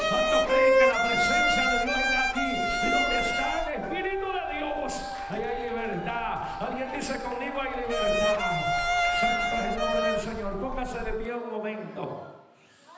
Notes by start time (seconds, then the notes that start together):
0.00 D#5
0.48 C5
0.93 F5
1.86 G5
2.35 F5
3.72 G5
7.89 D#5
8.39 F5
9.76 D#5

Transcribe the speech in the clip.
¿Cuántos creen que la presencia de Dios está aquí? Y donde está el Espíritu de Dios, ahí hay libertad. Alguien dice conmigo hay libertad. Santo es el nombre del Señor. Póngase de pie un momento.